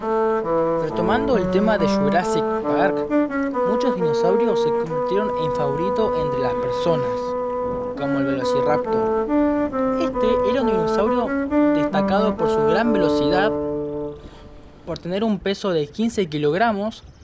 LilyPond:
\new Staff \with { instrumentName = "bassoon" } { \time 4/4 \tempo 4 = 136 a4 e4 a,4 fis4 | g4 a4 d4 d'8 cis'8 | b4 ais2 b4~ | b1~ |
b2 cis'4 b4 | a4 d'4 c'4 b4 | a4 b8 cis'8 d'4 g4 | a4 d2. | }